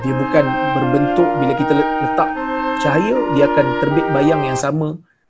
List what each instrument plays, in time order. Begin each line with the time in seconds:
0.00 bassoon C4, clarinet D#4, oboe C5, flute G#5
0.45 flute G5
0.78 bassoon D4, clarinet F4, flute F5
1.15 oboe A#4
1.54 bassoon D#4, clarinet D#4, flute G5
2.34 bassoon C4, oboe C5, flute A5
3.10 bassoon D4, clarinet F4, oboe A#4, flute A#5
3.84 bassoon D#4, clarinet G4, flute G5
4.25 oboe C5